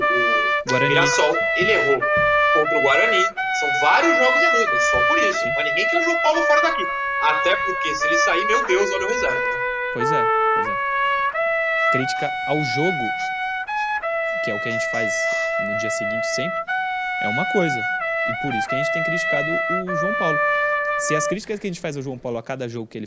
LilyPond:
\new Staff \with { instrumentName = "trumpet" } { \time 4/4 \tempo 4 = 90 d''4 b'4 e''4 d''4 | e''4 fis''4 e''4 d''4 | e''4. d''8 cis''2 | d''8 cis''8 b'2 a'4 |
cis''4 e''4 fis''2~ | fis''8 gis''8 e''2.~ | e''4 fis''2 e''8 fis''16 g''16 | e''4.~ e''16 d''2~ d''16 | }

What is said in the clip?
o Guarani. Mirassol, ele errou contra o Guarani. São vários jogos errados, só por isso. Sim. Mas ninguém quer o João Paulo fora daqui. Até porque se ele sair, meu Deus, olha o reserva, né? Pois é, pois é. Crítica ao jogo, que é o que a gente faz no dia seguinte sempre, é uma coisa. E por isso que a gente tem criticado o João Paulo. Se as críticas que a gente faz ao João Paulo a cada jogo que ele